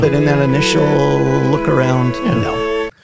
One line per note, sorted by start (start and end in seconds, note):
0.00 0.49 E3
0.00 2.90 E4
0.00 0.48 G#4
0.00 1.93 B4
0.50 0.98 F#3
0.50 0.98 A4
0.98 1.94 G#3
0.98 2.43 B4
1.93 2.90 A3
1.93 2.90 C#5
2.43 2.90 A4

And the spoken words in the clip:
but in that initial look around, no.